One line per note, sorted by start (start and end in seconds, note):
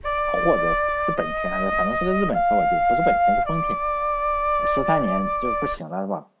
0.03 1.16 D5
1.16 2.31 D#5
2.32 3.45 F5
3.45 5.75 D5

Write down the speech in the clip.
或者是是本田还是反正是个日本车，我记得不是本田是丰田，十三年就不行了是吧？